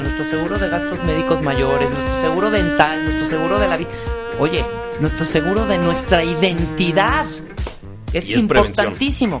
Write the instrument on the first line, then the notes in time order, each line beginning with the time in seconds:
cello
0.00 D#4
0.48 D4
0.96 C4
1.45 B3
1.92 C4
2.38 D4
2.84 D#4
3.32 C4
3.77 A#3
5.07 D#4
5.33 D4
5.57 C4
6.03 A#3
6.49 D#3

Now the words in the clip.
nuestro seguro de gastos médicos mayores, nuestro seguro dental, nuestro seguro de la vida. Oye, nuestro seguro de nuestra identidad. Es, Y es importantísimo,